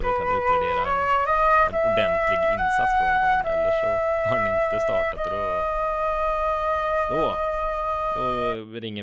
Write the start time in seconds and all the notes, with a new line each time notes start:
0.02 B4
0.85 C#5
1.25 D#5
1.71 E5
2.57 F#5
3.43 E5
5.15 D#5